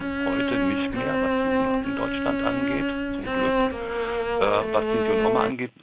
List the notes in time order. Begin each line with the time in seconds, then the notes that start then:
0.00 C#4
0.94 C4
1.83 C#4
3.26 C4
3.70 A#3
4.61 A3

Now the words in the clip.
heute nicht mehr, was Juden in Deutschland angeht, zum Glück. Äh, was Sinti und Roma angeht,